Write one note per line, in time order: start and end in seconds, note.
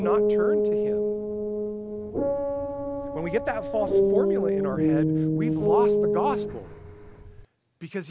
0.00 2.14 G#3
2.17 3.88 C#4
3.89 4.73 G3
4.73 5.59 D#3
5.59 6.45 G#3